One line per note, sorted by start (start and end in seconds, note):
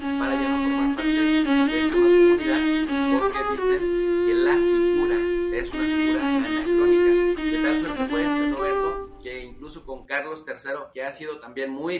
0.00 0.95 C#4
0.98 1.45 D#4
1.45 1.67 C#4
1.67 1.90 D#4
1.92 2.38 F4
2.38 2.86 D#4
2.88 3.19 C#4
3.19 3.31 G4
3.34 3.57 G#4
3.58 3.77 F#4
3.77 5.68 F4
5.73 6.19 D#4
6.19 6.43 C#4
6.44 6.64 D#4
6.64 7.35 F4
7.37 7.85 D#4
7.87 7.95 D4
7.95 8.07 C4
8.09 8.56 D4
8.57 9.05 G4